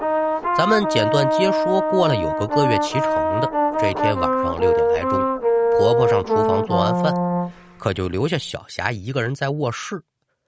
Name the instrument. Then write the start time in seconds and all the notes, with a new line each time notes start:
trombone
0.00 D#4
0.43 F4
0.82 D#4
2.48 D4
2.91 D#4
3.52 D4
3.73 D#4
3.98 D4
4.14 C4
4.58 A#3
4.99 C4
5.40 A#3
6.26 A3
6.67 F3